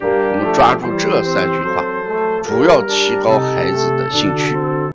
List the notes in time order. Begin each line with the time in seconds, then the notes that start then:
0.00 G3 A#3 D4 G4
0.41 F3 A3
0.82 E3 G3 G4 C5
1.23 C4
1.62 F#3 A4
2.07 A3
2.47 G3 A#3 A#4
2.87 D4 G4
3.27 C3 D#4 A4
3.69 A3
4.10 D3 D4 F#4
4.51 C4